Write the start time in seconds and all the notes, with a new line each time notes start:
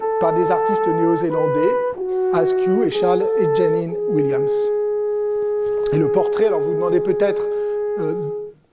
0.00 A4
1.29 B4
1.96 F#4
2.91 G#4
3.19 A4
3.88 G#4